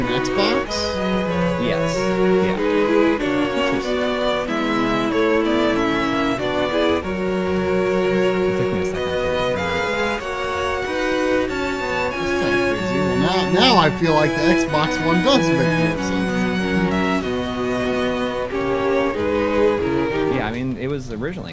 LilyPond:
<<
  \new Staff \with { instrumentName = "violin" } { \time 4/4 \tempo 4 = 94 b'8 cis''8 dis''4 cis''2 | b'4 cis''4 d''4 e''4 | cis''8 d''8 e''4 d''4 cis''4~ | cis''2 dis''4 f''4 |
fis''2 a''4 gis''4 | a''2 gis''4 fis''4 | gis''4 fis''4. e''8 dis''4~ | dis''4 cis''4 b'4 ais'4 | }
  \new Staff \with { instrumentName = "violin" } { \time 4/4 fis'4 b'2 ais'4 | gis'4 fis'2 e'4~ | e'2 fis'8 gis'8 ais'4~ | ais'2 b'2 |
cis''4 b'4 cis''2~ | cis''2 b'2~ | b'2 ais'4 fis'4~ | fis'4 g'4 gis'4. g'8 | }
  \new Staff \with { instrumentName = "viola" } { \time 4/4 dis'4 gis'2 fis'4 | dis'8 e'8 d'8 cis'8 b2 | a8 b8 cis'4 d'8 e'8 fis'4~ | fis'2. gis'4 |
fis'2. f'4 | fis'2 e'4 dis'4 | e'8 dis'8 cis'8 b8 cis'4 b4~ | b4 cis'4 dis'4 e'8 dis'16 cis'16 | }
  \new Staff \with { instrumentName = "cello" } { \time 4/4 b8 ais8 gis8 fis8 f8 e8 fis4 | gis4 ais4 b4 gis4 | a4. ais8 b4 fis4~ | fis2 b4 ais8 gis8 |
ais4 dis'4 cis'8 b8 cis'4 | fis2 e'4 b4 | e4 fis2 b,4 | b4 ais4 gis4 cis8 dis8 | }
>>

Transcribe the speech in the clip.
an Xbox? Yes. Yeah. Interesting. It took me a second to remember that. That's kind of crazy. Well, now now I feel like the Xbox One does make more sense. Yeah, I mean, it was originally